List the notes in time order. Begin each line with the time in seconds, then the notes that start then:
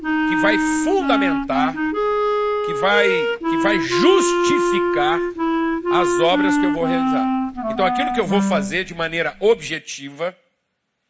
0.00 D#4
0.97 C#4
1.47 C4
1.73 D#4
1.92 G#4
2.90 A#4
3.40 E4
3.88 F4
5.35 E4
5.82 F4
6.29 D4
6.79 C4
7.55 B3
7.62 A3
7.74 B3
8.23 G3